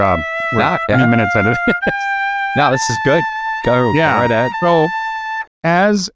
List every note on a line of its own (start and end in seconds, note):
0.00 0.91 E5
0.91 1.81 F5
1.81 2.71 G5
2.71 3.62 A5
3.62 4.52 A#5
4.52 5.43 A5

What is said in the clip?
uh, we're nah, yeah. minutes into this. No, this is good. Go yeah. Go right ahead. So, as